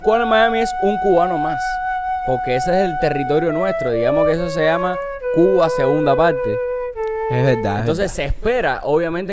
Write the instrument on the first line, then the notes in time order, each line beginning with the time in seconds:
flute
0.00 F#5
3.47 E5
3.91 D5
4.36 C#5
5.21 B4
6.94 A4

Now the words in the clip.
cubano en Miami es un cubano más. Porque ese es el territorio nuestro. Digamos que eso se llama Cuba segunda parte. Es verdad. es Entonces se espera, obviamente,